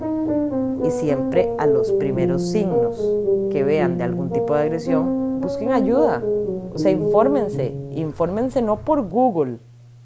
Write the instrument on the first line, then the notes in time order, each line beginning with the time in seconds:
tuba
0.00 D#4
0.28 D4
0.50 C4
0.80 B3
1.08 C4
1.33 A#3
1.60 A3
1.86 G3
2.15 F3
2.70 A#3
2.96 G#3
3.23 G3
3.77 F3
4.30 A#3
4.86 C4
5.40 C#4
5.63 C4
5.93 A#3
6.20 G#3
6.45 F#3
6.75 D#3
6.98 G#3
7.52 C#3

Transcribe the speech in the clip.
Y siempre a los primeros signos que vean de algún tipo de agresión, busquen ayuda, o sea, infórmense, infórmense no por Google,